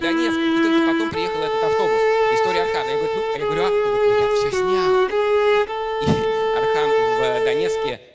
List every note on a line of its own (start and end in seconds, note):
0.01 1.12 E4
1.12 3.39 A4
3.39 4.52 G#4
4.52 5.08 F#4
5.10 5.67 G#4
5.67 7.93 A4